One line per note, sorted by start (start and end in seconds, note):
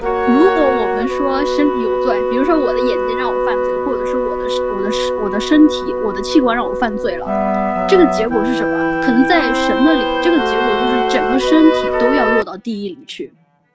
0.00 1.03 A#3
0.00 7.25 F#4
0.00 1.06 C#5
0.00 1.04 F#5
1.04 7.25 B3
1.04 9.33 B4
1.04 7.24 D#5
7.24 7.74 G3
7.24 8.28 B3
7.24 8.27 E5
7.74 8.26 F#3
8.28 9.31 E3
8.28 10.35 E4
8.28 10.36 G5
9.31 9.83 C4
9.31 11.39 C5
9.83 10.34 B3
10.34 11.38 A3
10.34 12.42 F#4
10.34 11.39 F#5
11.39 12.42 B3
11.39 11.90 B4
11.39 12.42 D#5
11.92 12.42 A4